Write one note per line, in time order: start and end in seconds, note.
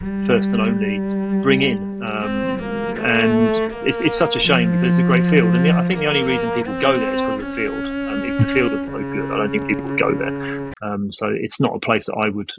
0.01 2.22 G3
2.22 2.59 C4
2.59 2.96 A#3
2.98 3.70 A3
3.70 4.44 A#3
4.44 5.93 F3
5.94 6.65 A#3
6.65 7.39 C4
7.40 8.87 C#4
8.87 10.72 C#3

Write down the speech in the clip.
first and only bring in. Um, and it's, it's such a shame because it's a great field. And the, I think the only reason people go there is because of the field. Um, if the field wasn't so good, I don't think people would go there. Um, so it's not a place that I would.